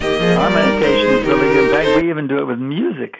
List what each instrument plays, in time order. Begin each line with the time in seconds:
0.00 cello D#3, viola A#3, violin G4 D#5
0.19 cello F3, violin G#4
0.38 cello G3, violin A#4 D5
0.61 viola D#4
0.82 cello G#3, violin C5
1.00 violin G#4
1.23 cello D#3, violin G4 A#4
1.62 cello D#4
1.81 violin A4 C5